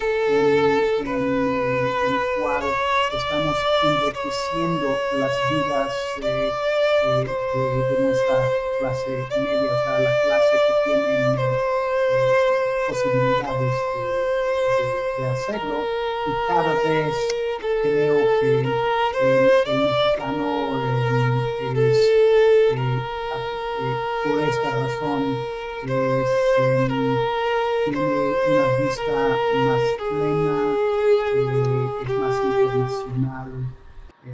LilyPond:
\new Staff \with { instrumentName = "violin" } { \time 4/4 \tempo 4 = 58 a'4 b'4. cis''8 d''4 | cis''2 d''4 c''4~ | c''4 d''2 c''4~ | c''8 b'8 c''2 ais'4~ |
ais'4 a'4 ais'8 c''8 d''8 ais'8~ | ais'4 a'4 ais'2~ | ais'4 c''4 ais'4 c''4 | ais'4 gis'2 g'4 | }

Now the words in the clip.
en, en, en cual estamos enriqueciendo las vidas de, de nuestra clase media, o sea, la clase que tienen eh, eh, posibilidades de, hacerlo. Y cada vez creo que el, mexicano em, es, eh, por esta razón, es, em, tiene una vista más plena, es más internacional.